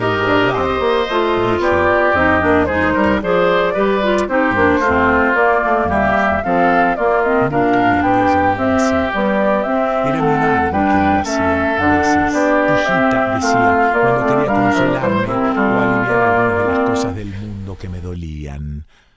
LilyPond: <<
  \new Staff \with { instrumentName = "flute" } { \time 4/4 \tempo 4 = 112 dis''2. d''4 | dis''4 c''4 d''2 | c''2 d''4 e''4 | f''4 d''8 dis''8 f''4 g''4 |
e''4 d''4 e''4 fis''4 | g''4 e''4 fis''4 d''4 | e''4 f''4 d''4 f''8 e''16 d''16 | c''8 ais'8 a'4 d''2 | }
  \new Staff \with { instrumentName = "oboe" } { \time 4/4 ais'4 c''2 g'4~ | g'4 gis'8 ais'8 c''4 b'4 | g'4 f'2 g'4 | a'4 f'4 ais'4 g'4~ |
g'2. a'4 | b'4 a'2 g'4~ | g'4 f'2 ais'4 | c''8 e'8 f'2. | }
  \new Staff \with { instrumentName = "clarinet" } { \time 4/4 g'2 f'2 | dis'8 d'8 dis'4 gis'4 g'8 f'8 | dis'8 d'8 c'4 ais2 | c'4 ais8 c'8 d'2 |
c'4 g4 c'2 | d'4 cis'4 d'2 | c'2 ais8 c'8 d'4 | g8 c'4. ais4 c'4 | }
  \new Staff \with { instrumentName = "bassoon" } { \time 4/4 dis'8 d'8 c'8 ais8 a4 b4 | c'8 ais8 gis8 g8 f4 g4 | c'8 ais8 a4 ais8 a8 g4 | f4 ais4 ais,4 b4 |
c'4 b4 c'4 a4 | g4 a4 d4 b4 | c'4 a4 ais8 a8 g8 f8 | e8 c8 g4 ais2 | }
>>